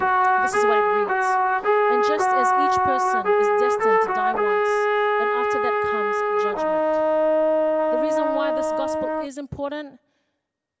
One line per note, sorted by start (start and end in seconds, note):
0.00 0.52 F#4
0.52 1.07 G#4
1.08 1.63 F#4
1.63 2.18 G#4
2.18 3.24 F#4
3.24 3.79 G#4
3.79 4.07 A4
4.07 4.35 F#4
4.36 6.55 G#4
6.56 9.27 D#4